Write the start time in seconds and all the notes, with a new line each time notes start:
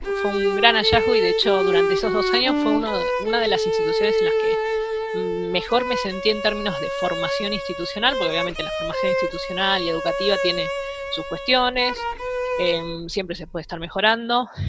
0.04 G4
0.80 A4
1.43 G4
2.02 F#4
2.43 D4
2.86 B4
3.25 A4
5.68 B4
6.09 C#5
8.09 C5
8.29 C#5
8.55 D#5
8.92 C5
9.30 C#5
11.77 B4
11.95 A#4
12.18 B4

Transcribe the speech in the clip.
fue un gran hallazgo y de hecho durante esos dos años fue uno, una de las instituciones en las que mejor me sentí en términos de formación institucional, porque obviamente la formación institucional y educativa tiene sus cuestiones, Em, siempre se puede estar mejorando